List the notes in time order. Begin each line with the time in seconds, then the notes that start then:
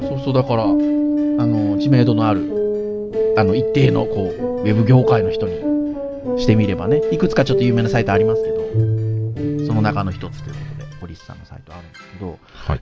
0.00 C#4
0.61 D4
2.48 G#3
3.12 A3
4.38 B3
5.01 A3
5.61 D4
5.93 C#4
6.25 B3
6.84 A3
7.48 G3
8.10 A3
8.73 A2
9.36 D3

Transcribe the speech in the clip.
そうそう、だから、あの、知名度のある、あの、一定の、こう、ウェブ業界の人にしてみればね、いくつかちょっと有名なサイトありますけど、その中の一つということで、コリスさんのサイトあるんですけど、はい。